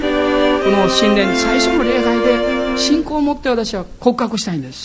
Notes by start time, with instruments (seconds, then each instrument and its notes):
0.00 cello B3, viola D4, violin G4 D5
0.60 viola C4, cello C4, violin D#5
1.19 cello A3, violin F4 F5
1.81 cello A#3, viola A#3, violin D5
2.44 viola C4